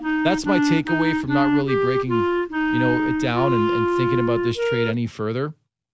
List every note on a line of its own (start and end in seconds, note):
0.00 0.41 D#4
0.42 0.83 D4
0.83 1.24 D#4
1.25 1.64 D4
1.64 2.05 G4
2.07 2.48 F4
2.49 3.31 D#4
3.33 4.55 F4
4.55 4.94 A#4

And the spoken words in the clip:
that's my takeaway from not really breaking, you know, it down and, and thinking about this trade any further.